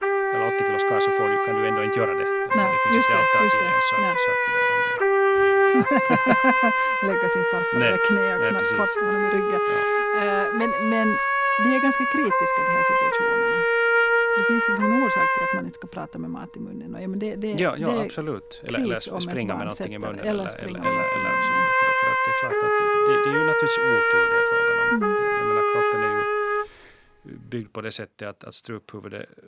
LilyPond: \new Staff \with { instrumentName = "trumpet" } { \time 4/4 \tempo 4 = 72 g'2. c''4~ | c''4 b'4 g'4 c''4~ | c''8 ais'2~ ais'16 gis'4~ gis'16~ | gis'8. cis''2 c''4 ais'16~ |
ais'4.~ ais'16 c''4 ais'4~ ais'16~ | ais'1~ | ais'4 c''2 gis'4 | ais'2 gis'2 | }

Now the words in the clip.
eller 80 kilos karl så får du, kan du ändå inte göra det. Jag menar, det finns inte alternativ ens. Så, att, så att det där, det Lägga sin farfar över knä och nej, klappa honom i ryggen. Ja. Uh, men, men de är ganska kritiska de här situationerna. Det finns liksom en orsak till att man inte ska prata med mat i munnen. Och, ja, men det, det, ja, ja det absolut. Eller, eller springa med någonting i munnen. Eller, eller, eller, eller, eller för, för, att det är klart att det, det är ju naturligtvis otur det är frågan om. Mm. Jag, jag menar kroppen är ju byggd på det sättet att, att struphuvudet,